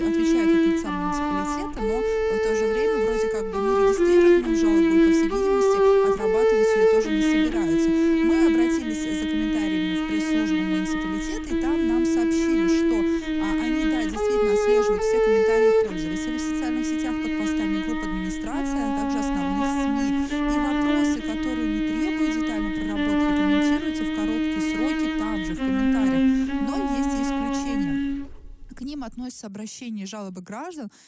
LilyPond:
\new Staff \with { instrumentName = "viola" } { \time 4/4 \tempo 4 = 68 e'4 d'4 a'2 | g'8 f'8 e'4 g'4 a'4 | dis'8 e'4. dis'2~ | dis'4 e'2 dis'4 |
gis'4 a'4 dis'2~ | dis'4 cis'2 d'4 | dis'2 d'4 dis'4~ | dis'4 c'4 cis'2 | }